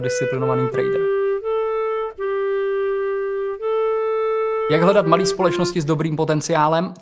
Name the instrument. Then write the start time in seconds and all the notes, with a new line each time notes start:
clarinet
0.00 B4
0.38 A4
0.72 G4
1.41 A4
2.17 G4
3.58 A4
5.00 G4
5.37 F4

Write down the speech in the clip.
Disciplinovaný trader. Jak hledat malé společnosti s dobrým potenciálem,